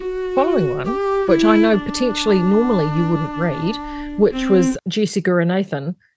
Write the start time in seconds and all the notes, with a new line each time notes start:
0.00 F#4
0.85 G4
1.28 E4
1.71 D4
4.31 C4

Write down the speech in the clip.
Following one, which I know potentially normally you wouldn't read, which was Jessica and Nathan